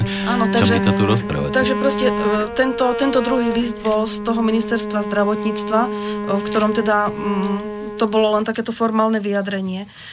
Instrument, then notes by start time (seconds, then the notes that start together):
cello
0.00 G3
1.21 G#3
2.42 A#3
3.62 G#3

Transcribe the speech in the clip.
Áno, takže, čo mi to tu rozprávate. Takže proste e, tento, tento druhý list bol z toho ministerstva zdravotníctva, e, v ktorom teda m, mm, to bolo len takéto formálne vyjadrenie.